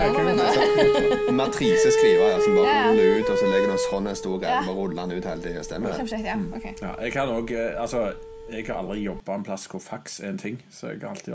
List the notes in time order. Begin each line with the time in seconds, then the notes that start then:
0.00 G#4
1.62 A4
2.35 G#4
2.81 A4
3.20 B4
4.00 A4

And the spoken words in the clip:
Ja. Matriseskriver ja, som bare Ja. ruller ut, og så legger du en sånn en stor greie Ja. og bare ruller den ut hele tiden. Stemmer det? Ja. Okay. Ja, jeg kan også, eh, altså, jeg har aldri jobba en plass hvor fax er en ting, så jeg har alltid